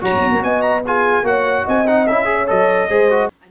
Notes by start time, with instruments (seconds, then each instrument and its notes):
0.00 tuba F#3, trombone F#4, horn C#5, trumpet A#5
0.31 horn A#4
0.43 tuba B3, horn D#5, trumpet G#5
0.61 trumpet A#5
0.86 trombone F4, horn G#4, trumpet G#5
1.22 tuba A#3, trombone F#4, horn C#5, trumpet F#5
1.64 tuba C4, horn D#5, trumpet G#5
1.86 trombone D#4, trumpet F#5
2.07 tuba C#4, trombone E4, trumpet E5
2.25 trombone G#4
2.31 horn C#5
2.46 tuba F#3, trombone A4, trumpet D#5
2.89 tuba G#3, trombone G#4, horn C5
3.10 trombone F#4